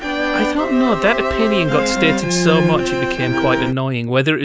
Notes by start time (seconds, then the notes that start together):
0.00 B3 D4 D5 G5
0.55 C4 G4 C5 E5
1.65 G#3 C4 F5
1.95 G3
2.21 F3 F4 G#5
2.77 C4 G5
3.17 C3 E4
3.30 A#4